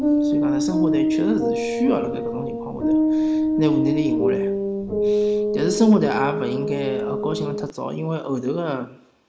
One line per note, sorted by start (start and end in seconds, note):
0.00 0.69 D4
0.69 1.39 D#4
1.39 2.78 A#3
2.80 4.18 D#4
4.18 4.87 G3
4.89 7.68 G#3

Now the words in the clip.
所以讲呢，申花队确实是需要辣盖搿种情况下头，拿湖南队赢下来。但是申花队也勿应该呃高兴了太早，因为后头个